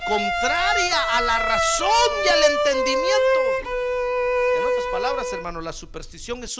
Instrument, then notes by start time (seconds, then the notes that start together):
violin
0.00 F5
0.90 E5
1.79 D5
2.71 C5
3.64 B4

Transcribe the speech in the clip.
contraria a la razón y al entendimiento. En otras palabras, hermano, la superstición es